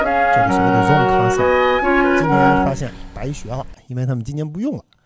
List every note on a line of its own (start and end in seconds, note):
0.00 0.44 C#4
0.00 0.92 C#4
0.00 0.48 G#4
0.00 0.47 F5
0.47 1.35 F#3
0.47 1.37 A#4
0.47 1.36 F#5
0.94 1.81 F#4
1.35 1.80 B3
1.35 1.82 D#5
1.35 2.25 G#5
1.81 2.25 C#4
1.81 2.25 F4
1.81 2.03 C#5
2.03 2.22 B4
2.22 2.70 C#4
2.22 2.66 A#4
2.22 2.70 F#5
2.30 2.74 F#3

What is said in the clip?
这个所谓的 zone concept。今年发现白学了，因为他们今年不用了，